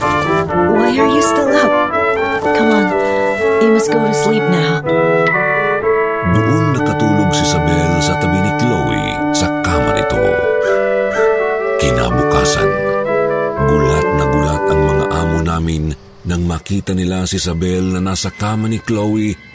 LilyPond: <<
  \new Staff \with { instrumentName = "trumpet" } { \time 4/4 \tempo 4 = 124 d''4 a'8 b'8 cis''4 d''4 | e''8 g''8 fis''4 e''2 | fis''2 e''4 d''4 | cis''2 fis''2~ |
fis''1~ | fis''2 e''2~ | e''4 d''2 e''8 d''8 | c''2 b'2 | }
  \new Staff \with { instrumentName = "horn" } { \time 4/4 a'8 g'8 f'4 e'4 d'4 | a'2 b'4 a'4~ | a'2 gis'4 a'4~ | a'1~ |
a'1 | d''1 | cis''4 a'4 b'2 | a'2 g'2 | }
  \new Staff \with { instrumentName = "trombone" } { \time 4/4 f'8 e'8 d'4 a8 a'8 g'8 f'8 | e'8 cis'8 d'2 cis'4 | d'4 cis'4 b4 fis'4 | e'2 d'2~ |
d'1 | a'4 b'2 a'8 fis'8 | g'4 fis'4 g'4 e'4~ | e'4 d'2. | }
  \new Staff \with { instrumentName = "tuba" } { \time 4/4 d8 e8 f8 g8 a4 b4 | cis'8 a8 d'4 g4 a4 | d2 e4 fis8 gis8 | a4 a,4 d2~ |
d2. d'4~ | d'8 cis'8 b8 a8 g4 a4~ | a4 d4 g4 gis4 | a8 g8 fis4 g2 | }
>>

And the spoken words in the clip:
Why are you still up? Come on. You must go to sleep now. Doon nakatulog si Isabel sa tabi ni Chloe sa kama nito. Kinabukasan, gulat na gulat ang mga amo namin nang makita nila si Isabel na nasa kama ni Chloe